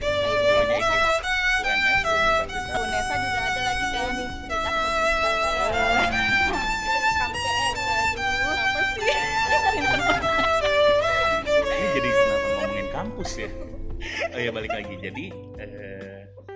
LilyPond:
\new Staff \with { instrumentName = "violin" } { \time 4/4 \tempo 4 = 147 d''2 e''4 fis''4 | g''4 e''4 fis''2~ | fis''2. e''4~ | e''2 f''4 g''4 |
a''2 ais''4 a''4 | g''2 a''2 | g''8 f''8 e''4 d''4 e''4 | d''8 cis''2.~ cis''8 | }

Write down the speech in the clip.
IKIP. apa? UNS Universitas Unesa juga ada lagi kan? Universitas Negeri Surabaya. Eh. Itu kampus. Aduh, apa sih? Pinter banget. ini jadi kenapa ngomongin kampus ya oh ya balik lagi jadi eh,